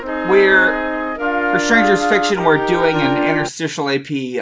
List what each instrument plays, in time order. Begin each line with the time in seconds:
0.00 bassoon C4, clarinet D#4, flute D#5
0.06 oboe G#4
1.16 bassoon D4, oboe F4, clarinet A#4, flute F5
1.79 clarinet G#4
2.33 bassoon D#4, clarinet G4, oboe A#4, flute G5
2.91 bassoon D4, clarinet F4